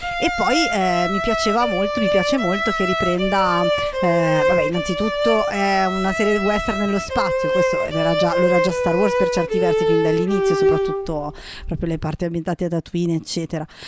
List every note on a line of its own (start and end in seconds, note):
0.00 0.79 F5
0.79 1.58 E5
1.59 2.37 D5
2.37 3.16 E5
3.18 3.92 D5
3.92 4.71 C5
4.73 5.52 D5
5.53 7.09 E5
7.09 7.88 C5
7.91 8.30 D5
8.30 8.69 C5
8.69 9.48 B4
9.49 10.27 A4
10.27 11.06 G4